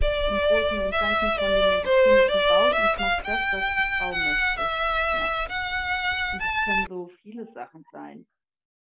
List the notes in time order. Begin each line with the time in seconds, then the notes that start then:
0.01 D5
0.91 E5
1.37 D5
1.85 C5
2.28 D5
2.72 E5
2.98 F5
3.24 G5
4.11 F#5
4.56 E5
5.48 F#5
6.39 A5